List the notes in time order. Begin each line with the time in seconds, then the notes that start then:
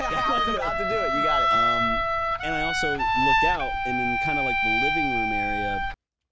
0.00 D#5
0.61 E5
2.39 F#5
2.98 A5
3.58 G5